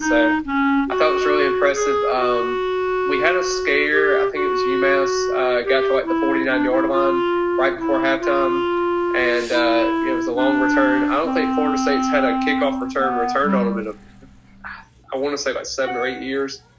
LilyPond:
\new Staff \with { instrumentName = "clarinet" } { \time 4/4 \tempo 4 = 139 dis'4 cis'4 fis'2 | gis'4 fis'2.~ | fis'4 g'4 fis'2~ | fis'4 g'4 e'4 d'8 e'8 |
f'2 e'4 f'4~ | f'2 e'2 | d'2 c'2~ | c'2 b4 g4 | }